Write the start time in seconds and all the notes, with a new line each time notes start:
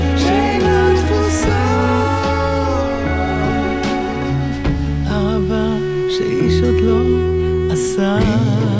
0.00 C#4
0.52 F#4
1.02 D#4
1.55 B3
2.07 C#4
5.16 F#4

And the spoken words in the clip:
שאינה תפוסה. אהבה שאיש עוד לא עשה.